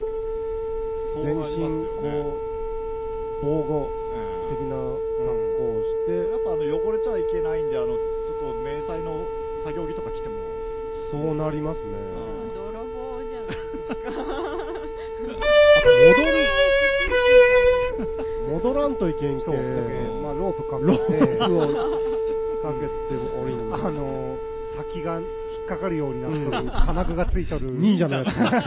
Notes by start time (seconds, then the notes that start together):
0.00 A4
15.42 D5
15.83 B4
16.24 C#5
17.09 B4
17.91 A4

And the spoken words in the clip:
そう全なります身よね。こう、防護うん的な格好をして、やっぱあの、汚れちゃいけないんで、あの、ちょっと迷彩の作業着とか着ても、そうなりますね。ん泥棒じゃないですか。あと、戻る、ピピってされる。戻らんといけんけ。そまあ、ロープかけローて、プをかけても降りんの。あの、先が引っかかるようになっとる、金具がついとる、忍者のやつ。